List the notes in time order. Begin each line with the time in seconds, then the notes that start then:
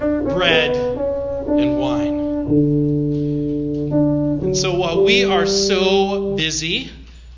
0.00 D4
0.25 C#4
0.51 B3
0.96 C#4
1.47 D4
2.47 D3
3.91 D4
4.41 F#3
4.93 G3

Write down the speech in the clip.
bread and wine. And so while we are so busy